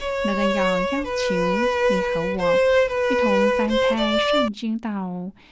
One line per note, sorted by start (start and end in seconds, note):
0.00 1.04 C#5
1.04 2.37 B4
2.38 2.88 C5
2.88 3.67 B4
3.69 3.95 C5
3.97 4.48 D5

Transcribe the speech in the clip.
那个要邀请你和我一同翻开圣经到